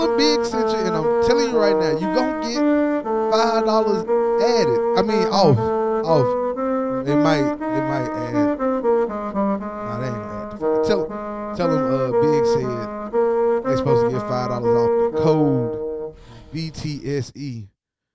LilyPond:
\new Staff \with { instrumentName = "bassoon" } { \time 4/4 \tempo 4 = 119 ais4 a4 ais4 dis4 | dis'4 d'4 a2 | ais2 a8 g8 a4 | b4 c'4 d'4 dis'4~ |
dis'8 d'8 c'8 ais8 gis8 g8 gis4~ | gis4 dis4 gis4 c'4 | ais4 gis4 ais4 c'8 ais8 | gis4 ais4 dis2 | }